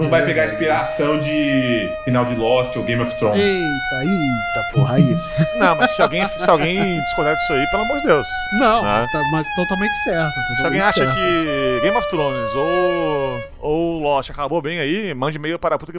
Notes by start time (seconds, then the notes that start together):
0.00 D#5
3.37 F#5
4.04 F5
4.73 D#5
6.74 F5
8.07 F#5
8.76 A5
9.43 G#5
10.12 F#5
10.77 E5
11.45 D5
12.14 C#5